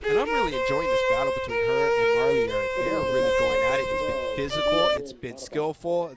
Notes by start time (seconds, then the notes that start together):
0.03 G#4
0.25 A#4
0.51 C5
1.48 A#4
2.47 C5
4.50 D5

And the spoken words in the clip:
And I'm really enjoying this battle between her and Marlier. They're really going at it. It's been physical, it's been skillful.